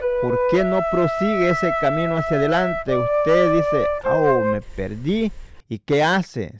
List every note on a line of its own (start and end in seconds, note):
0.00 0.57 B4
0.57 2.85 E5
2.86 4.01 D5
4.03 4.60 C5